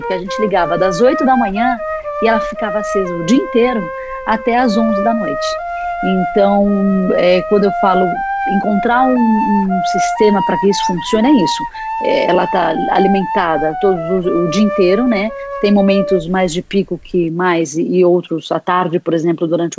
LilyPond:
\new Staff \with { instrumentName = "flute" } { \time 4/4 \tempo 4 = 118 ais'8 c''8 d''4 dis''8 g''8 f''8 dis''8 | d''4 dis''4 c''2~ | c''4 d''4 dis''4 f''4~ | f''4 dis''2 f''4 |
g''4 f''8 dis''8 a''4 f''4 | ais''4 a''8 ais''16 b''16 ais''4 a''4~ | a''4 g''4 a''8 g''8 fis''8 e''8 | d''2 cis''4 d''4 | }